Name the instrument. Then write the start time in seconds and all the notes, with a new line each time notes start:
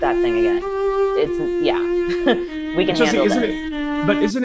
viola
0.00 F4
0.60 G4
1.25 F4
2.47 D#4
3.71 D4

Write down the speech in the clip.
that thing again. It's yeah we can Chelsea, handle isn't this. it but isn't